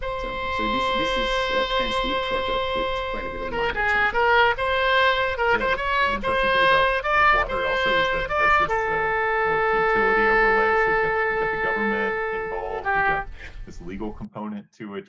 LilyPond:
\new Staff \with { instrumentName = "oboe" } { \time 4/4 \tempo 4 = 145 c''1~ | c''1~ | c''8 ais'8 gis'4 ais'4 c''4~ | c''4 ais'8 c''8 cis''4 c''4~ |
c''4 d''4 c''2 | d''4 a'2.~ | a'1~ | a'2. g'4 | }